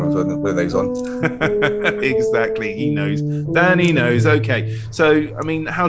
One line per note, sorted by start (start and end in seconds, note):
0.00 0.69 D4
0.71 1.40 B3
1.41 2.09 G#3
2.09 2.76 A3
2.76 3.45 D3
3.47 4.13 E3
4.13 4.82 A2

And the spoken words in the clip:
with one of those on. exactly. He knows. Danny knows. Okay. So, I mean, how